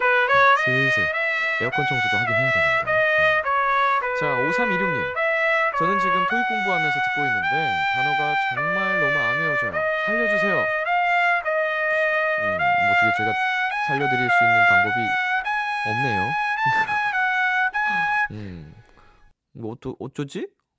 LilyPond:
\new Staff \with { instrumentName = "trumpet" } { \time 4/4 \tempo 4 = 105 b'8 cis''8 dis''4 e''4 fis''4 | e''4 dis''4 cis''4 b'4~ | b'4 e''4 cis''4 fis''4~ | fis''4 g''2 d''4~ |
d''4 dis''2 f''4 | dis''2 f''4 fis''4 | gis''8 fis''8 f''4 fis''4 gis''4~ | gis''4 a''8 gis''8 fis''4 gis''4 | }